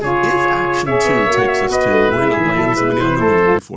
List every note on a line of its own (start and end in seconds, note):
0.00 0.86 C#3
0.00 0.86 F4
0.00 0.85 G#4
0.00 0.85 C#5
0.85 1.04 C#4
0.85 1.28 G#4
0.85 1.69 C#5
0.85 1.37 E5
1.04 1.25 B3
1.26 1.68 A#3
1.26 2.13 F#4
1.37 1.47 F#5
1.47 1.68 E5
1.69 1.90 B3
1.69 2.31 B4
1.69 2.10 D#5
1.90 2.11 A3
2.10 2.33 G#3
2.10 3.40 E4
2.10 2.95 E5
2.31 2.55 E3
2.31 2.52 G#4
2.55 2.76 F#3
2.55 2.76 A4
2.76 2.97 G#3
2.76 3.18 B4
2.98 3.19 E3
2.98 3.59 C5
3.19 3.59 A3
3.19 3.59 A4
3.42 3.59 F4